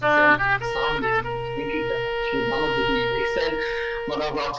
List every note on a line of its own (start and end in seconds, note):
0.01 0.38 D4
0.38 0.58 G4
0.60 1.01 A#4
1.01 1.22 A4
1.23 4.52 A#4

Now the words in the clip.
er zijn in de samenleving. denk ik dat twee mannen de goede weg zijn. Maar dan gaat het